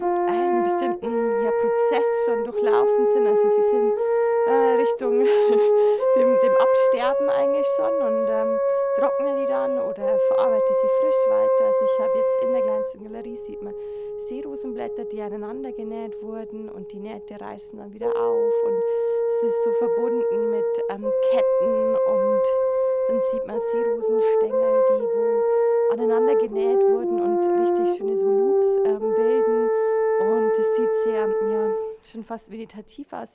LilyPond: \new Staff \with { instrumentName = "horn" } { \time 4/4 \tempo 4 = 60 f'4 ais'4. gis'4. | ais'4 gis'4 c''4 cis''4~ | cis''2 c''2~ | c''4 gis'2.~ |
gis'2 ais'2~ | ais'4 c''2~ c''8 ais'8 | a'8 c''8 ais'4 a'8 g'8 f'4 | g'4 a'2. | }